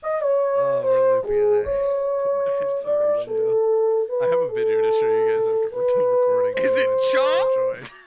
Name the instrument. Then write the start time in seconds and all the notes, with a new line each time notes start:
horn
0.03 D#5
0.21 C#5
0.82 C5
1.24 G#4
1.63 C#5
2.85 D5
3.27 A4
4.08 B4
4.49 A4
5.71 B4
6.53 C5